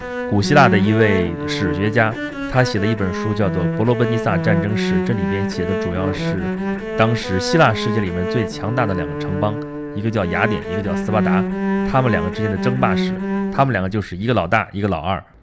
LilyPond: \new Staff \with { instrumentName = "cello" } { \time 4/4 \tempo 4 = 141 b4 fis4 a4 d4~ | d4 d'8 cis'8 b8 a8 gis4 | e4 a4 e4 fis4 | g4 a4 d8 e8 fis8 g8 |
a4 b4 gis4 a4 | d1 | gis4 a8 g8 fis4 g4 | gis4 a8 g8 fis4 g4 | }